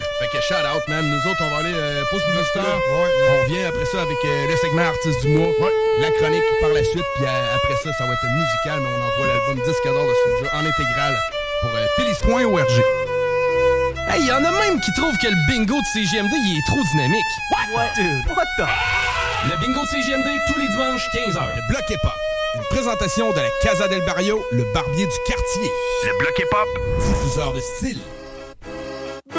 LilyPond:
\new Staff \with { instrumentName = "violin" } { \time 4/4 \tempo 4 = 69 d''4 e''4 d''4 c''4 | b'2 a'2 | cis''4 e''4 cis''4 b'4 | e''4 d''4 c''4 b'4 |
e''4 fis''4 gis''4 a''4 | gis''4 fis''4 e''2~ | e''4 dis''4 cis''2 | b'1 | }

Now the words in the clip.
Fait que shout out, man. Nous autres, on va aller euh, pause publicitaire. Ouais, man. On revient après ça avec euh, le segment artiste du mois, Ouais. la chronique par la suite, puis euh, après ça, ça va être musical, mais on envoie l'album Disque d'or de Soulja en intégrale pour euh, Félix.org. Hey, y en a même qui trouvent que le bingo de CGMD, il est trop dynamique. What? Dude, what the? Le bingo de CGMD, tous les dimanches, 15h. Le bloc hip-hop. Une présentation de la Casa del Barrio, le barbier du quartier. Le bloc hip-hop. Diffuseur de style.